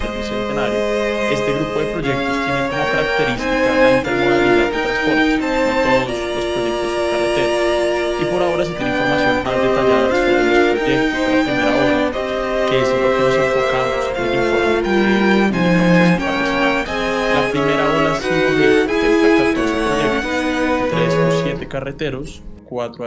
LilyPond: <<
  \new Staff \with { instrumentName = "violin" } { \time 4/4 \tempo 4 = 89 dis''2. f''4 | g''4 gis''4 f''4 g''4 | a''4 ais''2.~ | ais''4 g''4 dis''4 f''4 |
g''2 dis''4 e''4~ | e''4 f''4 g''4 gis''4 | g''4 gis''4 e''4 fis''4 | gis''4 fis''2 cis''4 | }
  \new Staff \with { instrumentName = "violin" } { \time 4/4 c''2. cis''4~ | cis''4 c''4 ais'2 | c''4 d''2.~ | d''2 c''4. ais'8~ |
ais'8 c''8 d''4 c''2~ | c''2 ais'4 c''4 | cis''4 dis''4 cis''4 b'8 a'8 | gis'4 cis''4 b'2 | }
  \new Staff \with { instrumentName = "viola" } { \time 4/4 gis'1 | ais'4 dis'4 f'4 dis'4~ | dis'4 f'2.~ | f'4 d'4 g'4 f'4 |
dis'4 d'4 g'2~ | g'4 f'2 dis'4 | cis'4 gis'2 fis'4 | e'4. dis'16 cis'16 dis'4 gis'4 | }
  \new Staff \with { instrumentName = "cello" } { \time 4/4 gis2. cis'4 | ais16 c'16 ais8 c'4 d'4 dis'4 | c'4 ais2.~ | ais4 b4 c'4 d'4 |
dis'4 b4 c'2 | ais4 a4 g4 f4 | ais4 c'4 cis'4 dis'4 | e'4 a4 b4 e4 | }
>>